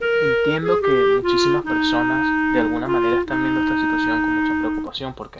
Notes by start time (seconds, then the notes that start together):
0.00 A#4
0.62 G#4
0.81 G4
1.21 F4
1.63 D#4
2.85 F4
3.26 D#4